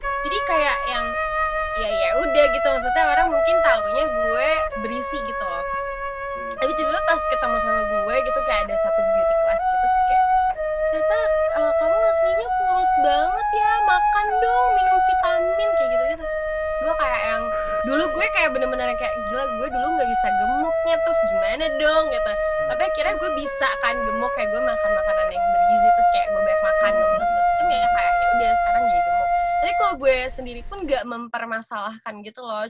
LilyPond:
\new Staff \with { instrumentName = "flute" } { \time 4/4 \tempo 4 = 64 cis''4 dis''4 e''4 fis''8 e''8 | dis''4 cis''2 dis''4~ | dis''4~ dis''16 e''4 fis''4 dis''8.~ | dis''16 e''4 fis''4 gis''4 fis''8.~ |
fis''16 e''4 dis''2~ dis''8.~ | dis''4 fis''4 e''4 dis''4~ | dis''4 cis''4 dis''4 f''4 | dis''4 f''2. | }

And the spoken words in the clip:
jadi kayak yang ya ya udah gitu maksudnya orang mungkin taunya gue berisi gitu loh Hmm. tapi tiba-tiba pas ketemu sama gue gitu kayak ada satu beauty class gitu terus kayak ternyata uh, kamu aslinya kurus banget ya makan dong minum vitamin kayak gitu gitu terus gue kayak yang dulu gue kayak bener-bener kayak gila gue dulu nggak bisa gemuknya terus gimana dong? Gitu. Tapi akhirnya gue bisa kan gemuk kayak gue makan makanan yang bergizi terus kayak gue banyak makan Hmm. ngemil segala macam ya kayak ya udah sekarang jadi gemuk. Tapi kalau gue sendiri pun nggak mempermasalahkan gitu loh.